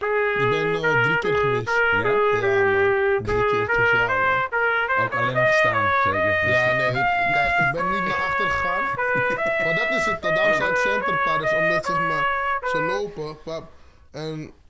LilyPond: \new Staff \with { instrumentName = "trumpet" } { \time 4/4 \tempo 4 = 147 gis'2 ais'4 gis'4 | ais'4 gis'4 g'2 | gis'4 ais'4 c''4 ais'4 | c''8 cis''8 dis''4 cis''4 dis''4~ |
dis''4 f''2 cis''4~ | cis''2 b'4 e''4~ | e''4 dis''4 b'4 cis''4 | dis''4 cis''2 b'4 | }